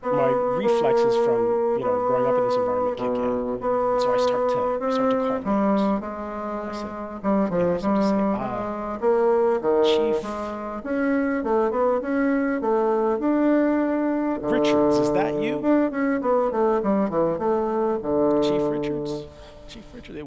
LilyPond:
\new Staff \with { instrumentName = "bassoon" } { \time 4/4 \tempo 4 = 100 b4 ais2 b4~ | b4 b,4 b2 | c'4 g4 gis2 | g8 f8 g4 gis4 ais4 |
dis4 gis4 cis'4 a8 b8 | cis'4 a4 d'2 | d2 d'8 cis'8 b8 a8 | g8 e8 a4 d2 | }